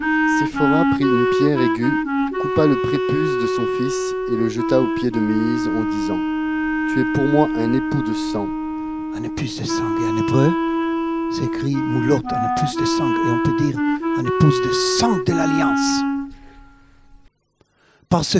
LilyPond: \new Staff \with { instrumentName = "clarinet" } { \time 4/4 \tempo 4 = 118 dis'4 cis'4 fis'4 e'8 dis'8 | cis'8 fis'2.~ fis'8~ | fis'4 e'4 dis'2~ | dis'1~ |
dis'2. e'4~ | e'2. dis'4 | b4 e'2 d'8 e'8 | fis'2 cis'2 | }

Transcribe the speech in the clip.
Séphora prit une pierre aiguë, coupa le prépuce de son fils et le jeta aux pieds de Moïse en disant Tu es pour moi un époux de sang. Un époux de sang. Et en hébreu, c'est écrit moulot, un époux de sang. Et on peut dire un épouse de sang de l'alliance. Parce